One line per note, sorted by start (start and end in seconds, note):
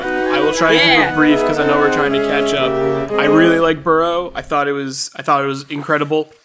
0.00 0.52 D#4
0.00 0.51 F#4
0.00 1.27 B4
0.00 0.25 F#5
0.25 0.38 G#5
0.40 0.53 F#5
0.52 1.03 E4
0.52 1.04 E4
0.52 1.03 G#5
1.03 1.57 B3
1.03 2.04 D#4
1.03 1.28 F#5
1.27 1.52 G#4
1.27 1.54 E5
1.53 2.06 C4
1.53 1.79 A4
1.53 2.06 F#5
1.81 2.58 G#4
2.04 2.55 G#3
2.04 2.57 C#4
2.04 3.08 E5
2.56 3.08 C#3
2.56 3.07 A#3
2.56 3.08 G4
3.08 3.59 G#3
3.08 3.62 C4
3.08 3.59 G#4
3.08 3.59 D#5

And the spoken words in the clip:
Um, I will try and keep it brief because I know we're trying to catch up. I really like Burrow. I thought it was I thought it was incredible.